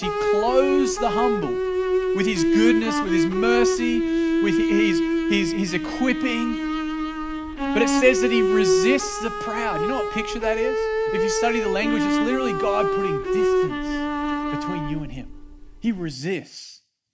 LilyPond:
\new Staff \with { instrumentName = "viola" } { \time 4/4 \tempo 4 = 127 gis'4 fis'4 gis'4 fis'4~ | fis'4 e'4 d'8 e'8 fis'4 | e'1 | dis'1 |
cis'4 fis'2 gis'4~ | gis'2 a'2~ | a'4 d'4 g'2 | fis'4 d'2. | }